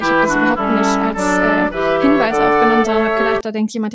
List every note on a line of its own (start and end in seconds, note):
0.00 0.57 E3
0.00 0.27 E4
0.00 0.27 G4
0.00 0.55 B4
0.27 0.55 D4
0.27 0.55 F#4
0.55 1.14 G3
0.55 1.15 C#4
0.55 1.12 E4
0.55 1.15 A4
1.13 1.70 F#3
1.13 1.72 D4
1.13 1.70 A4
1.13 1.72 D5
1.70 2.27 E3
1.70 2.28 G4
1.70 1.99 B4
1.70 2.27 E5
2.00 2.28 C#5
2.27 2.83 D3
2.27 3.14 A4
2.27 2.87 D5
2.27 2.83 F#5
2.83 3.41 A3
2.83 3.41 C#5
2.83 3.40 E5
3.15 3.41 G4